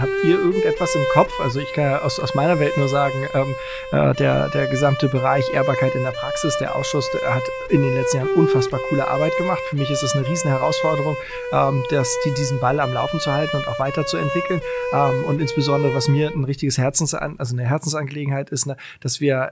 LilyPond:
\new Staff \with { instrumentName = "violin" } { \time 4/4 \tempo 4 = 117 g'4 a'8 c''4 b'8 c''4~ | c''1 | d''2 c''2 | d''4 c''2 b'4 |
g'4 c''2 d''4 | c''2 b'2~ | b'4 d''2 cis''4~ | cis''8 b'4. ais'2 | }